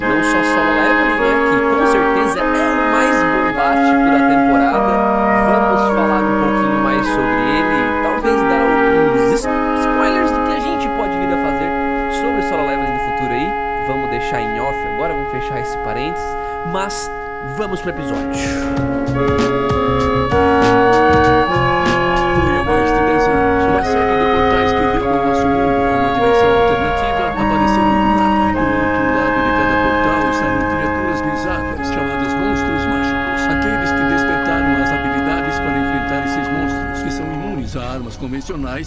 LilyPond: <<
  \new Staff \with { instrumentName = "flute" } { \time 4/4 \tempo 4 = 51 c''4 cis''4 dis''4 f''4 | dis''4 cis''4 b'4 ais'4 | dis''4 f''2.~ | f''1~ |
f''4~ f''16 fis''4 gis''4 fis''8.~ | fis''4~ fis''16 f''2 ais''8.~ | ais''16 gis''2~ gis''8. f''4~ | f''1 | }
  \new Staff \with { instrumentName = "oboe" } { \time 4/4 gis'4. g'8 gis'2 | ais'2 gis'4 g'4 | gis'1~ | gis'1~ |
gis'16 cis''2.~ cis''8.~ | cis''16 dis''4 cis''2~ cis''8.~ | cis''16 c''2~ c''8. gis'4~ | gis'1 | }
  \new Staff \with { instrumentName = "clarinet" } { \time 4/4 dis'4 cis'4 dis'4 cis'4 | ais4 dis'2 cis'4 | dis'4 cis'2.~ | cis'1~ |
cis'16 gis'4 cis'8 dis'8 f'4 dis'8 cis'16~ | cis'16 gis'2 ais'4 dis'8.~ | dis'2. cis'4~ | cis'1 | }
  \new Staff \with { instrumentName = "bassoon" } { \time 4/4 gis4 ais4 c'4 cis'4 | g2 gis4 ais4 | c'4 cis'2 cis4~ | cis2.~ cis16 cis'8.~ |
cis'8. c'8 ais4 f4 ais8.~ | ais16 c'4 cis'4 ais8 gis8 g8.~ | g16 gis2~ gis8. cis4~ | cis1 | }
>>